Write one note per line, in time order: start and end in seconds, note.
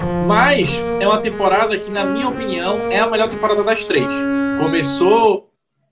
0.00 0.66 F3
0.67 1.30 A#3
1.30 1.96 G#3
1.96 2.29 C#4
2.33 2.63 C4
2.63 3.29 A#3
3.30 3.94 G#3
3.94 5.26 C#4